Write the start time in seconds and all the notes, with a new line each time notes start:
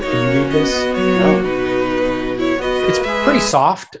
0.00 A#3 D#4 F#4 C#5
0.24 C#4
0.50 B3 D#5
0.75 B3
0.94 F#3 C#5
1.20 A#3
1.42 B2 D#4 B4
2.37 E4 C#5
2.58 B3 F#4 B4 D#5
2.85 A#3
3.03 G#3 G#4 E5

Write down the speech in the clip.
Did you read this? No. It's pretty soft.